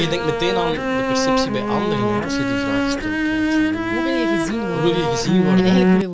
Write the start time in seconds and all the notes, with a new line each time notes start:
0.00 A#3
0.76 C4
1.48 G#3
2.23 C#4
3.00 D#4
3.74 E4
4.50 A#3
5.26 F#3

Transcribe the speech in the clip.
je denkt meteen aan de perceptie bij anderen, hè, als je die vraag gesteld krijgt. Van hoe, Hoe wil je gezien hoe worden? wil je gezien worden? En eigenlijk willen